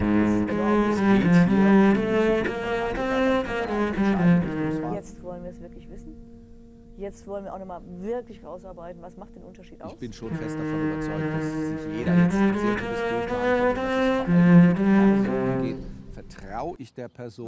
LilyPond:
\new Staff \with { instrumentName = "cello" } { \time 4/4 \tempo 4 = 122 gis,4 gis4 g8 f8 g4 | a4 ais4 c'4 ais8 gis8 | g8 f8 dis4 ais2~ | ais1~ |
ais1~ | ais4 dis2.~ | dis8 f8 g8 gis8 ais4 b4 | c'4 f4 g4 c4 | }